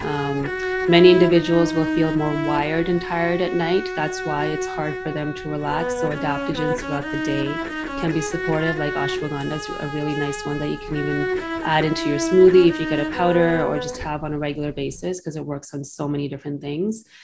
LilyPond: \new Staff \with { instrumentName = "cello" } { \time 4/4 \tempo 4 = 137 gis'4 fis'4 e'4 dis'4~ | dis'4 e'4 fis'2~ | fis'1~ | fis'4 b4 cis'4 b8 cis'8 |
dis'4 e'8 dis'8 cis'8 gis'8 fis'8 f'8 | fis'4 gis'2.~ | gis'4 fis'4 e'8 dis'8 e'4~ | e'8 cis'8 dis'4 b2 | }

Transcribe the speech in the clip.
Um, many individuals will feel more wired and tired at night. That's why it's hard for them to relax. So adaptogens throughout the day can be supportive, like ashwagandha is a really nice one that you can even add into your smoothie if you get a powder or just have on a regular basis because it works on so many different things.